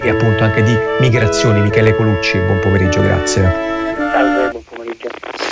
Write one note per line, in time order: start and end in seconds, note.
0.00 0.52 A2
0.00 2.83 E4
0.00 1.11 A4
0.00 0.84 C#5
0.52 1.09 A3
0.85 1.11 D5
1.11 1.69 G#3
1.11 1.69 B4
1.11 1.68 E5
1.69 2.81 A3
1.69 4.52 A4
1.69 2.83 C#5
2.81 3.36 D4
2.81 3.38 F#4
2.81 3.39 D5
3.36 3.92 C#4
3.36 3.94 E4
3.36 3.96 E5
3.95 4.52 D4
3.95 4.52 F5